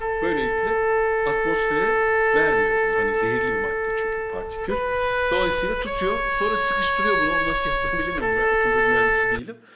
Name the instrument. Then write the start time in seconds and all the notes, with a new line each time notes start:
oboe
0.00 A4
4.69 B4
5.85 C#5
8.20 A4